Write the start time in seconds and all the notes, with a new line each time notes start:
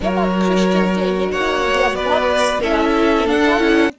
0.01 F#3 F#4 A#4 C#5
1.31 A#3 C#5 F#5
1.93 B3 B4 D5
2.62 C#4 E4 A4 E5
3.26 D4 F#5
3.58 C#4 E4